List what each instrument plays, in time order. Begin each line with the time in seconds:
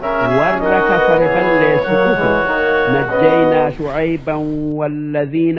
0.00 bassoon C#3, trombone C#4, oboe A#4, clarinet E5
0.28 oboe G#4
0.58 bassoon D#3, oboe F#4, clarinet D#5
0.92 trombone B3
1.20 bassoon E3, oboe G#4, clarinet C#5
1.82 bassoon F#3, trombone A#3, oboe F#4
2.13 bassoon E3, trombone G#3
2.45 bassoon D#3, trombone A#3
3.07 bassoon C#3, trombone B3, clarinet D#5
3.38 bassoon B2